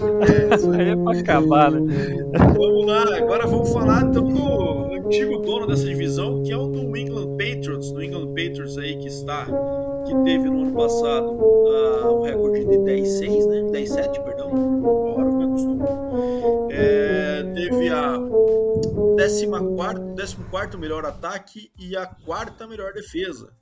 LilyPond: \new Staff \with { instrumentName = "tuba" } { \time 4/4 \tempo 4 = 95 gis4 f4 dis4 cis4 | gis4 ais4 c'4 cis'4 | gis4 cis2.~ | cis2. cis'4 |
c'4 ais4 a4 ais8 gis8 | g4 gis4 cis'4 c'8 ais8 | c'4 cis'8 b8 ais8 gis8 fis4 | b4 a4 gis4 fis4 | }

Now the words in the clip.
É, isso aí. aí é pra acabar, né? Vamos lá, agora vamos falar então do antigo dono dessa divisão, que é o New England Patriots. New England Patriots aí que está, que teve no ano passado uh, um recorde de 10-6, né? 10-7, perdão. Uma hora eu me acostumo. É, teve a 14 melhor ataque e a quarta melhor defesa.